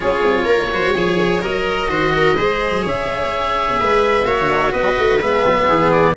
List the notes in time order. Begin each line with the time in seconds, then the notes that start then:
0.00 C#4 F4 G#4 C#5
0.23 C4
0.43 A#3 A#4
0.71 F#4 C5
0.94 F3 G#4 C#5
1.41 F#3 A#4 D#5
1.88 D#3 F#4 C5
2.16 A#4
2.36 G#3 G#4 C5
2.82 C#4 C#5 E5
3.79 G#3 B4
4.24 A#3 F#4 C#5
4.71 B3 B4 D#5
4.98 A3
5.20 G#3 B3 E5
5.45 F#3
5.67 E3 G#4
5.91 D5